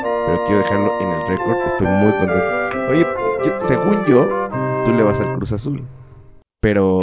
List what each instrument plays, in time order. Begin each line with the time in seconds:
0.00 tuba A#3, trombone F4, horn D5, trumpet A#5
1.37 tuba F4, horn C5, trumpet A5
1.58 trombone E4
1.80 tuba B3, trombone D4, horn D5, trumpet G5
2.05 tuba G3
2.27 tuba A3, trombone G4, trumpet F5
2.48 tuba B3
2.72 tuba C4, horn C5, trumpet E5
2.92 tuba B3
3.15 tuba A3, trombone F4, trumpet F5
3.37 tuba G3, trombone G4, trumpet E5
3.60 tuba F3, trombone A4, trumpet D5
4.03 tuba G3, trombone G4, horn B4
4.29 trombone F4
4.50 tuba C3, trombone D#4, horn G4, trumpet C5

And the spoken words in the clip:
Pero quiero dejarlo en el récord. Estoy muy contento. Oye, yo, según yo, tú le vas al Cruz Azul. Pero...